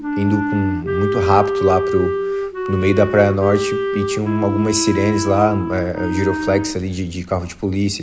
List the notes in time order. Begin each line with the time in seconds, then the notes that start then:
0.00 D4
0.84 G4
2.51 F#4
3.37 G4
4.22 E4
5.92 D#4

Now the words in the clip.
indo com muito rápido lá pro, no meio da Praia Norte e tinham algumas sirenes lá, é, giroflex ali de, de carro de polícia